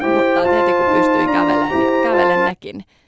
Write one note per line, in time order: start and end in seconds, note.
0.00 0.43 E4
0.00 0.44 G4
0.00 1.24 C5
0.00 0.42 G5
0.43 0.86 F4
0.43 1.70 F4
0.43 1.27 A5
0.86 1.27 D#4
1.24 1.69 D4
1.24 1.66 D5
1.24 2.10 A#5
1.69 2.10 E4
1.69 2.11 G4
1.69 2.51 C5
2.10 2.51 F4
2.10 2.51 A5